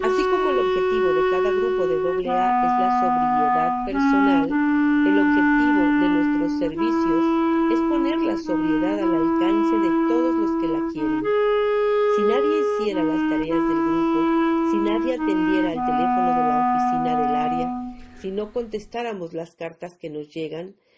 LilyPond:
\new Staff \with { instrumentName = "clarinet" } { \time 4/4 \tempo 4 = 107 fis'1 | b2. cis'4 | d'1 | e'2. dis'4 |
e'2.~ e'8 dis'8 | gis'2. dis'4 | e'2. dis'4 | b1 | }